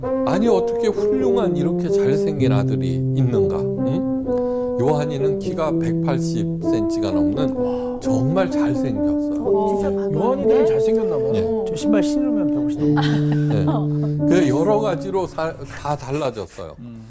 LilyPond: \new Staff \with { instrumentName = "tuba" } { \time 4/4 \tempo 4 = 127 c'4 ais4 gis8 g8 f4 | g4 c2 g4 | c'4 b2 g8 fis8 | e2 e'4 d'8 c'8 |
b4 c'4 d'8 c'8 d'4 | g2 a2~ | a4 d'2 d4~ | d2 d'4 cis'4 | }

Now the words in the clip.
아니 어떻게 훌륭한 이렇게 잘생긴 아들이 있는가? 응? 요한이는 키가 180cm가 넘는 정말 잘생겼어요. 어, 진짜 네. 요한이들은 바꾸는데? 잘생겼나 봐요. 예. 저 신발 신으면 150 넘어. 네. 그 여러 가지로 사- 다 달라졌어요.